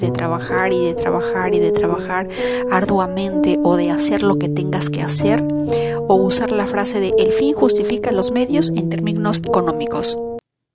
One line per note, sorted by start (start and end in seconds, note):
0.01 0.48 B2
0.49 0.95 B3
0.95 1.43 A#3
1.43 1.89 G#3
1.89 2.36 F#3
2.36 2.83 B3
2.86 3.31 C#4
3.31 4.23 D4
4.23 5.18 D3
5.19 5.66 D4
5.67 6.13 A#3
6.13 7.07 B3
7.08 7.55 A3
7.56 8.03 G#3
8.04 8.48 B3
8.48 9.43 E3
9.45 10.39 A#3